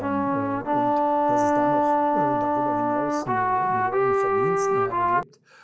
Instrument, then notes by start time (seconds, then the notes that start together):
trombone
0.00 C#4
0.65 D4
3.27 F#4
3.92 G4
4.90 F4